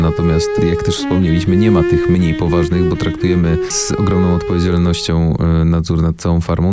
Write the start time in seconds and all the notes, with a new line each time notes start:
0.00 G#4
0.98 C#4
1.23 D#4
1.46 F4
2.20 D#4
2.46 F4
2.71 F#4
2.94 D#4
3.19 F4
3.45 F#4
3.69 G#4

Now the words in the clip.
Natomiast, jak też wspomnieliśmy, nie ma tych mniej poważnych, bo traktujemy z ogromną odpowiedzialnością e, nadzór nad całą farmą.